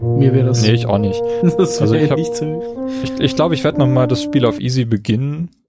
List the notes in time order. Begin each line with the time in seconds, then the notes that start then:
0.00 A#2
0.93 A#3
2.74 C4
3.73 D4